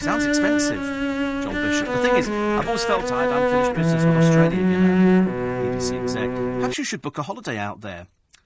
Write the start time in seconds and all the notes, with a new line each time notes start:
0.01 D4
0.74 C#4
1.52 D4
1.86 B3
2.25 G#3
2.63 A#3
3.00 B3
3.76 E3
4.52 F#3
5.26 B2